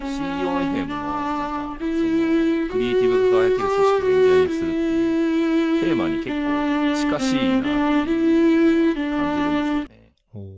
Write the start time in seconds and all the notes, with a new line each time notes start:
0.00 C#4
0.88 D4
1.80 E4
2.69 F#4
3.58 G4
4.01 F#4
4.46 E4
6.27 D4
7.18 C4
7.63 D4
8.06 E4
8.96 D4